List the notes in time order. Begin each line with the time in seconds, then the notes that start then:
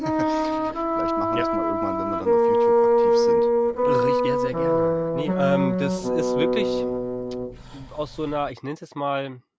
0.00 D#4
0.74 E4
2.24 A#3
3.75 B3
4.52 E3
5.26 F#3
6.00 B2